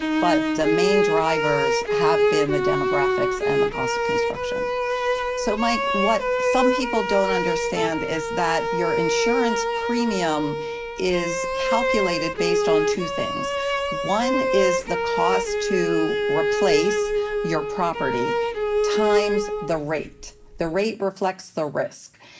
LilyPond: \new Staff \with { instrumentName = "violin" } { \time 4/4 \tempo 4 = 97 dis'4 gis'4 ais'4 gis'4 | fis'4. gis'8 ais'4 b'4~ | b'4 cis''4 b'4 ais'4~ | ais'8 a'16 ais'2.~ ais'16~ |
ais'2 c''2 | gis'4 cis''2 c''4 | ais'4 gis'2.~ | gis'4 ais'4 gis'2 | }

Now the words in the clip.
but the main drivers have been the demographics and the cost of construction. So, Mike, what some people don't understand is that your insurance premium is calculated based on two things. One is the cost to replace your property times the rate. The rate reflects the risk.